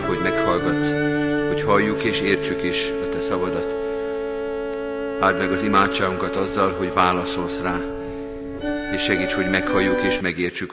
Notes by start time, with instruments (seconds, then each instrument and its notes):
0.00 tuba C#3, cello E4, horn A4, violin E5
0.55 tuba D3, cello D4, violin F#5
1.63 tuba A3, cello C#4, violin E5
8.59 tuba D4, cello D4, violin F#5
9.15 tuba C#4
9.65 tuba B3, horn B4, violin G5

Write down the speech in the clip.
hogy meghallgatsz, hogy halljuk és értsük is a Te szavadat, Áld meg az imádságunkat azzal, hogy válaszolsz rá, és segíts, hogy meghalljuk és megértsük